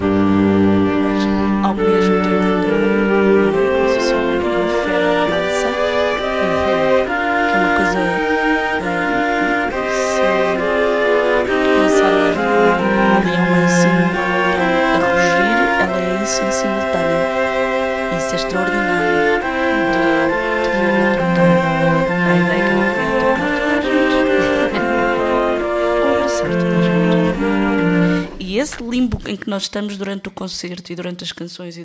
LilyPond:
<<
  \new Staff \with { instrumentName = "clarinet" } { \time 4/4 \tempo 4 = 68 g'2 a'4 ais'4 | c''4 d''2 dis''4 | f''4 g''4 f''4 dis''4 | d''4 dis''4 f''8 g''8 gis''4 |
g''4 f''4 e''2~ | e''4 f''4 g''4 a''4 | g''4 a''2 c''4 | f''8 dis''8 d''4 c''4 ais'4 | }
  \new Staff \with { instrumentName = "violin" } { \time 4/4 d'2 a'4. g'8~ | g'8 f'4 ais'8 d''4. c''8 | ais'2. c''4 | gis'4 g'4 gis'8 ais'8 c''4 |
cis''8 c''4 ais'8 c''2~ | c''4. a'8 c''2~ | c''2. g'4 | f'2~ f'8 dis'8 d'4 | }
  \new Staff \with { instrumentName = "cello" } { \time 4/4 ais2 d'2 | c'4 ais8 d'8 g'8 gis'8 g'4 | f'4 dis'4 f'4 g'4 | f'4 dis'8 d'8 c'4 f'4~ |
f'8 e'8 f'4 g'2~ | g'4 f'4 e'4 f'4 | c'4 f'4 c'8 d'8 dis'8 d'8 | c'4 ais4 a4 ais8 d'8 | }
  \new Staff \with { instrumentName = "cello" } { \time 4/4 g,4 g4 fis4 g4 | a4 ais4 b4 c'4 | d'4 dis'4 d'4 c'4~ | c'8 b8 c'8 ais8 gis8 g8 f4 |
ais8 c'8 cis'4 c'2~ | c'4 d'4 c'8 ais8 a8 g8 | f8 e8 f8 g8 a8 ais8 c'8 ais8 | a4 ais4 f4 g8 f8 | }
>>